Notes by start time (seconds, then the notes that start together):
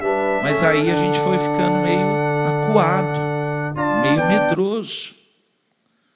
0.00 G3 D4 B4 E5
0.44 A3 C#4 A4
0.85 D3 D4 F#5
3.75 D4 F4 D5 A5
4.15 B3 D4 G5